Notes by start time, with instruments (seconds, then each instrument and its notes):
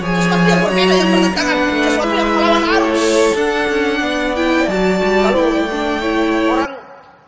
0.00 cello F3, viola G#4, violin C#5 G#5
0.66 cello F#3, viola F#4, violin A#5
0.99 viola E4
1.34 cello B3, viola D4, violin B4 F#5
1.70 cello A3
2.01 cello G#3, viola E4, violin E5
2.64 cello A3, violin A4
2.71 violin C#5
3.35 cello D4, viola D4, violin F#5
3.69 cello C#4
4.00 cello B3, violin D5
4.35 viola E4, violin G5
4.67 cello F#3, viola F#4, violin A5
5.03 cello G3
5.34 cello A3, viola E4, violin G5
5.71 viola D4
6.01 viola E4, violin C#5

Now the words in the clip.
Sesuatu yang berbeda, yang bertentangan. Sesuatu yang melawan arus. Iya. Kalau orang